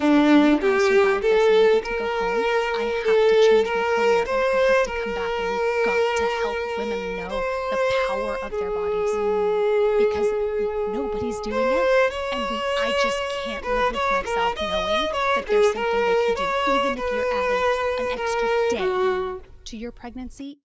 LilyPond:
\new Staff \with { instrumentName = "violin" } { \time 4/4 \tempo 4 = 99 d'4 g'4 a'4 ais'4~ | ais'4 a'4 ais'4 c''4 | ais'1 | c''2 gis'2~ |
gis'2. c''4 | cis''2~ cis''8 b'8 cis''8 ais'8 | dis''4 cis''8 gis'8 ais'4 cis''4 | b'2 ais'4 fis'4 | }